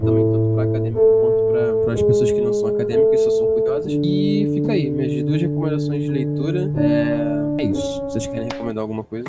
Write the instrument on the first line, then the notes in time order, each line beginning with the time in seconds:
tuba
0.00 A2
0.94 A3
1.93 G#3
2.90 A3
3.84 D3
6.76 D4
7.74 C#4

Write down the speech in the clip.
também tanto para acadêmico quanto para as pessoas que não são acadêmicas, só são curiosas. E fica aí, minhas duas recomendações de leitura. É, é isso. Vocês querem recomendar alguma coisa?